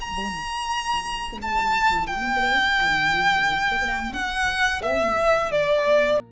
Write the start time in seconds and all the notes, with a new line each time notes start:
0.00 A#5
1.41 A5
2.07 G5
4.13 F#5
4.82 E5
5.51 D5